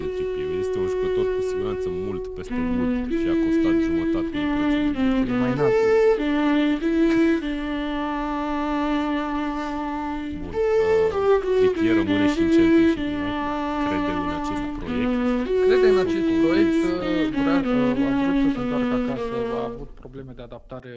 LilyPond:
\new Staff \with { instrumentName = "viola" } { \time 4/4 \tempo 4 = 97 fis'1 | b4 e'2 d'4 | c'8 b8 a'4 d'4 e'4 | d'1~ |
d'4 a'4 g'8 fis'8 e'8 d'8 | e'4 d'2. | b4 fis'4 e'4. dis'8 | cis'8 b8 cis'4 b4 ais4 | }